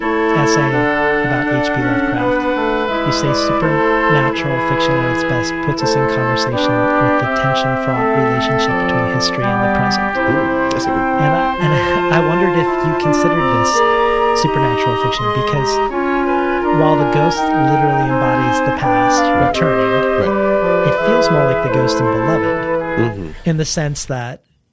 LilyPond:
<<
  \new Staff \with { instrumentName = "flute" } { \time 4/4 \tempo 4 = 83 cis''4 fis''2. | e''8 d''8 c''4 b'2 | c''4 d''4 e''2 | d''2 c''4 g''4 |
a''2~ a''8 ais''4.~ | ais''4 c'''8 ais''8 gis''4 ais''8 gis''8 | g''4 gis''4 g''8 f''8 dis''4 | d''4 e''4 c''4 b'4 | }
  \new Staff \with { instrumentName = "oboe" } { \time 4/4 a'2. b'4~ | b'4 a'4 gis'2 | a'4 g'2 a'4~ | a'4 g'2 c''4~ |
c''2 d''2 | dis''2 cis''8 b'8 ais'4~ | ais'4 c''4 d''4 c''4 | b'2~ b'8 a'4 gis'8 | }
  \new Staff \with { instrumentName = "clarinet" } { \time 4/4 e'4 d'2. | e'1~ | e'4 d'4 c'2~ | c'4 b4 e'2 |
f'2. gis'4 | g'4 gis'8 g'8 f'2 | dis'2 d'4 g'4~ | g'4 gis'4 e'2 | }
  \new Staff \with { instrumentName = "bassoon" } { \time 4/4 a4 d4 d'8 cis'8 b8 a8 | gis4 a4 e2 | a4 b4 c'4 a4 | f4 g4 c4 c'4 |
f4 f'8 e'8 d'8 c'8 ais4 | dis'4 gis4 cis'4 d'4 | dis'4 c'4 b4 c'4 | g8 f8 e4 a4 e4 | }
>>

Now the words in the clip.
essay about H.P. Lovecraft, you say supernatural fiction at its best puts us in conversation with the tension fraught relationship between history and the present. Mm, that's a good question. And I and I wondered if you considered this supernatural fiction because while the ghost literally embodies the past Right. returning, Right. it feels more like the ghost in Beloved Mm-hmm. in the sense that